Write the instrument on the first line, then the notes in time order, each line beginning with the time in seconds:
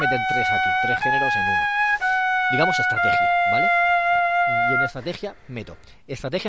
trumpet
0.00 F#5
1.00 G#5
2.00 F#5
2.96 F5